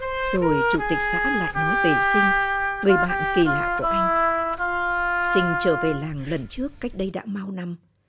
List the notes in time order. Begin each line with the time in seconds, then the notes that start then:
0.00 C5
0.40 A#4
0.78 G#4
1.53 G4
2.87 F4
3.07 G4
3.45 F4
3.80 E4
4.57 F4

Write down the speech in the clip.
rồi chủ tịch xã lại nói về Sinh, người bạn kỳ lạ của anh. Sinh trở về làng lần trước cách đây đã mau năm,